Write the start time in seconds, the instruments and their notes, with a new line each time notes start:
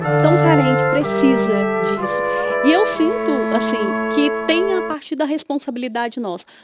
0.00 double bass D3, trombone A4, horn D5, trumpet F5
0.53 horn C5
1.00 double bass G3, trombone G4, horn A#4, trumpet E5
1.49 horn A4
1.96 double bass G#3, trombone F4, horn B4, trumpet D5
2.49 trombone E4
2.95 double bass A3, horn A4, trumpet C#5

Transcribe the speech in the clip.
tão carente, precisa disso. E eu sinto, assim, que tem a parte da responsabilidade nossa.